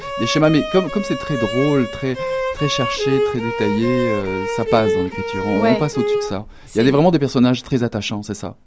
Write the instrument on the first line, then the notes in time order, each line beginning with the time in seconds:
violin
0.00 C#5
0.44 D#5
0.86 C#5
2.14 C5
2.56 C#5
2.98 G#4
3.38 A#4
3.81 C5
4.25 A#4
4.66 A4
5.10 A#4
5.92 G#4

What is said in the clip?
des, schémas, mais comme comme c'est très drôle, très très cherché, très détaillé, euh, ça passe dans l'écriture. On, passe au-dessus de ça. Il y a des, vraiment des personnages très attachants, c'est ça.